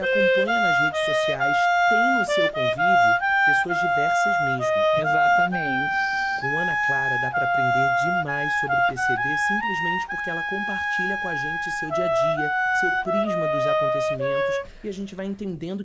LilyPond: \new Staff \with { instrumentName = "clarinet" } { \time 4/4 \tempo 4 = 131 c''4 f''4 dis''4 f''4~ | f''4 d''8 dis''8 f''4 g''4 | f''2 dis''4 f''4 | g''2 gis''2 |
f''2 gis''4 f''8 fis''8 | gis''4 ais''4 gis''2~ | gis''2 e''4 fis''4~ | fis''8 e''8 dis''2 cis''4 | }